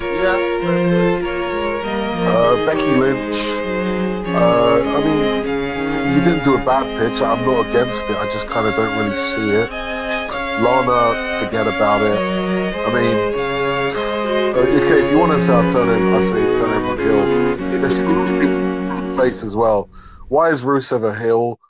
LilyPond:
<<
  \new Staff \with { instrumentName = "violin" } { \time 4/4 \tempo 4 = 99 cis''4 c''4 cis''4 dis''4~ | dis''8 cis''8 c''2 cis''4 | dis''4 f''2 dis''4~ | dis''2 f''4 fis''4 |
gis''4 f''4 fis''4 f''4 | dis''2 f''4 dis''4 | cis''4. b'8 ais'4 gis'8 ais'16 b'16 | gis'4 fis'2. | }
  \new Staff \with { instrumentName = "violin" } { \time 4/4 ais'4. a'8 ais'2 | gis'8 g'8 gis'2.~ | gis'1~ | gis'4 c''4 cis''2 |
dis''4 cis''4 dis''4 cis''4~ | cis''4 c''4 cis''4 c''4 | gis'2 fis'2 | f'4 cis'2. | }
  \new Staff \with { instrumentName = "viola" } { \time 4/4 f'2. ais4 | dis'2. cis'4~ | cis'8 c'8 cis'2 c'4~ | c'4 gis'2.~ |
gis'1 | ais'4 gis'2~ gis'8 fis'8 | f'4 cis'2 dis'4 | cis'8 b8 ais2. | }
  \new Staff \with { instrumentName = "cello" } { \time 4/4 ais4 f4 ais8 gis8 g8 f8 | dis4 gis4 fis4 f8 cis8 | gis4 cis8 dis8 f8 cis8 gis4~ | gis2 cis'2 |
c'4 cis'4 c'4 cis'4 | fis4 gis4 cis4 gis4 | cis4 f4 fis4 b,4 | cis4 fis2. | }
>>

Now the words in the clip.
Yeah, fair point. Uh, Becky Lynch. Uh, I mean, you didn't do a bad pitch. I'm not against it. I just kind of don't really see it. Lana, forget about it. I mean, okay, if you want to say I turn, I say turn everyone heel. There's face as well. Why is Rusev a heel?